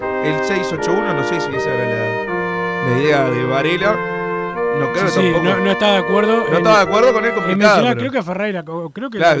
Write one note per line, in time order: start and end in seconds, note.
0.00 0.74 C4
0.00 0.75 D#4
0.00 0.76 G4
0.00 0.77 C5
0.75 1.50 G#3
0.75 1.52 D4
0.75 1.51 F4
0.75 1.52 A#4
1.51 2.27 G3
1.51 2.27 D#4
1.51 3.78 A#4
1.51 2.26 D#5
2.26 3.03 F3
2.26 3.01 F4
2.26 3.02 D5
3.01 3.79 D#3
3.01 3.77 G4
3.01 4.55 C5
3.78 4.52 F3
3.78 6.82 F4
3.78 4.52 A4
4.52 6.04 A#3
4.52 7.56 A#4
4.52 6.83 D5
6.06 6.82 A3
6.84 7.56 G3
6.84 7.56 G4
6.84 7.56 E5